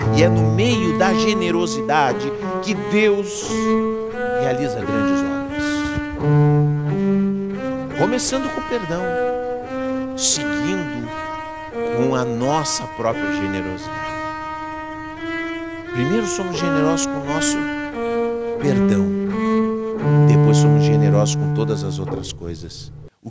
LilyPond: \new Staff \with { instrumentName = "double bass" } { \time 4/4 \tempo 4 = 87 a,4 a2 gis8 fis8 | gis4 a4 b4 cis'4 | d'4 d4 g4 c'8 d'8 | dis'4 b4 c'4 d'4 |
dis'4 ais4 dis'4 d'4 | dis'2 e'4 f'4 | cis'4 d'4 ais4 g4 | a4 d2. | }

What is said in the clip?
e é no meio da generosidade que Deus realiza grandes obras. Começando com perdão, seguindo com a nossa própria generosidade. Primeiro somos generosos com o nosso perdão. E depois somos generosos com todas as outras coisas. O